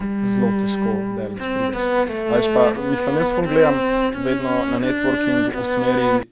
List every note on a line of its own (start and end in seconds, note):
0.00 1.37 G3
1.39 1.73 C4
1.73 2.07 B3
2.07 2.75 A3
2.75 3.44 B3
3.44 4.13 C4
4.13 4.82 C#4
4.82 5.51 D4
5.53 6.22 B3